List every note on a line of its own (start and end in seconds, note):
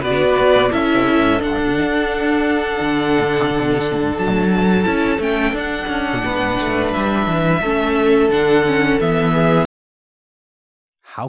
0.00 0.70 B3
0.00 0.71 F#4
0.00 0.69 B4
0.00 0.72 D5
0.71 1.41 C#4
0.71 1.39 E4
0.71 6.22 A4
0.71 1.41 E5
1.39 4.83 D4
1.39 2.78 D4
1.39 4.18 F#5
2.80 4.18 D3
4.18 4.86 F#3
4.18 5.21 A5
4.83 5.18 C#4
4.83 5.18 E4
5.18 5.52 A3
5.18 5.53 C#4
5.18 5.56 G5
5.52 5.87 D4
5.52 7.61 D4
5.52 6.92 F#5
5.87 6.22 C#4
6.24 6.59 B3
6.24 7.60 B4
6.59 6.94 A3
6.92 7.27 G3
6.92 8.30 E5
7.27 7.61 E3
7.60 8.28 A3
7.60 8.30 C#4
7.60 9.33 A4
8.28 8.97 D3
8.28 8.65 D4
8.28 9.00 F#5
8.66 9.00 C#4
9.00 9.65 E3
9.00 9.65 B3
9.00 9.65 E5
9.33 9.65 G#4